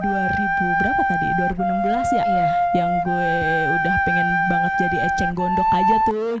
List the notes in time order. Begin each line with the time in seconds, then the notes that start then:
0.00 G5
1.57 F5
3.04 G5
5.37 A5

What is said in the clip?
2000 berapa tadi? 2016 ya? Iya. Yang gue udah pengen banget jadi eceng gondok aja tuh.